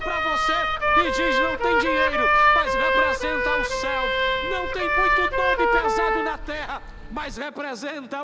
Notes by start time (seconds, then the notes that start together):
0.00 D#5
0.80 D5
1.04 C5
1.59 A#4
1.83 C5
2.12 D5
2.65 C5
3.20 B4
3.69 C5
4.78 D5
5.31 C5
5.57 A#4
5.82 A4